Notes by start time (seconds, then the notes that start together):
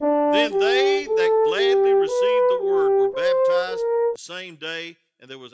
0.00 D4
0.50 G4
1.06 A4
1.55 G4
2.07 B4
2.59 G4
3.13 C5
3.67 A#4